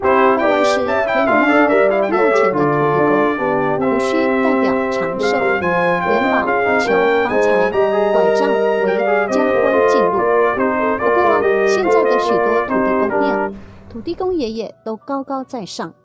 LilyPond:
<<
  \new Staff \with { instrumentName = "trumpet" } { \time 4/4 \tempo 4 = 142 c''4 g''4 a''8 g''8 f''4 | e''8 f''16 g''16 e''4 d''2~ | d''4 e''2.~ | e''16 f''4 gis''4 g''4 f''8.~ |
f''16 g''4 gis''4 ais''4.~ ais''16~ | ais''4 g''16 f''8. dis''2 | d''4 c''4 d''4 dis''4 | f''8 dis''8 d''4 c''4 ais'4 | }
  \new Staff \with { instrumentName = "horn" } { \time 4/4 g'4 d''4 e''4. d''8~ | d''4 cis''4 a'2 | g'1~ | g'16 gis'8 ais'8 c''4 cis''8 dis''8 gis'8.~ |
gis'16 ais'4 c''4 dis''4.~ dis''16 | d''16 dis''8. d''4 c''2 | ais'4 g'8 a'8 ais'2 | c''4 ais'4 g'2 | }
  \new Staff \with { instrumentName = "trombone" } { \time 4/4 e'4 g'4. e'8 f'8 a'8 | ais'8 e'8 a'8 g'8 f'2 | d'4 c'2.~ | c'4~ c'16 f'2~ f'8 dis'16~ |
dis'16 cis'4 dis'4 g'8 gis'8 ais'8.~ | ais'4. gis'8 g'4 f'4~ | f'4 dis'4 f'4 g'4 | f'2 dis'4 d'4 | }
  \new Staff \with { instrumentName = "tuba" } { \time 4/4 c'4 b4 cis'4 d'4 | g4 a4 d4 d'4 | b4 c'2.~ | c'16 gis8 g8 f4 ais8 c'8 cis'8 c'16~ |
c'16 ais4 gis4 g4.~ g16~ | g2 c'8 ais8 a4 | ais4 c'4 ais8 gis8 g4 | a4 ais4 c'4 g4 | }
>>